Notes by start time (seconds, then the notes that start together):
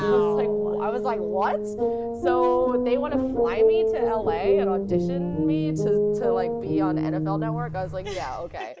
0.00 G#3
1.78 A#3
2.22 F4
2.64 B3
3.12 C4
3.35 A#3
3.56 A3
3.99 A#3
4.24 G#3
4.43 G3
4.90 F3
5.33 D#3
5.78 G#3
6.21 A#3
6.66 D#3